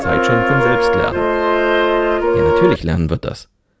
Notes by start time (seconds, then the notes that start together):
0.00 C4 F4 A#4 C#5
0.58 A#3
1.11 A3 F4 C5 D#5
2.20 A#3 A#4 C#5